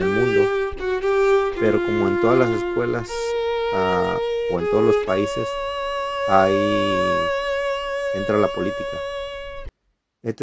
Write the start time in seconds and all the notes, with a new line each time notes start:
0.00 G4
0.79 F#4
1.01 G4
1.56 F4
3.07 A#4
4.58 G#4
5.07 C#5